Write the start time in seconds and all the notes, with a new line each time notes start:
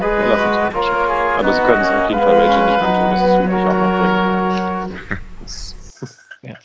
0.00 G#3 G#4 B4 D#5
0.37 F#4
0.71 A#3 F4 A#4 C#5
1.08 G#4
1.40 B3 D#4 F#4 D#5
1.76 A#3 C#4
2.09 G#3 B3 B4 F5
2.45 C#4
2.80 F#3 D#4 F#5
3.16 B3
3.47 F#4 A#4 C#5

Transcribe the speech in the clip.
wir lassen uns überraschen. Aber sie können es auf jeden Fall Rage nicht antun, dass sie Swoop nicht auch noch bringen. Also, das, Ja.